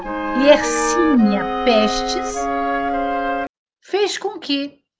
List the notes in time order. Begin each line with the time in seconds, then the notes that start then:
0.00 G#3 D#4 C5 G#5
0.60 A#3 D5
1.16 C4 G#4 D#5 F#5
2.32 C#4 C#5 F5
2.92 C5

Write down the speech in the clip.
Yersinia pestis fez com que